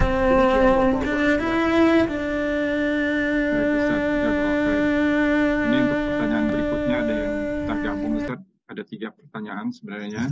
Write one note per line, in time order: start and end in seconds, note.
0.00 1.01 C4
1.04 1.39 D4
1.39 2.08 E4
2.08 8.28 D4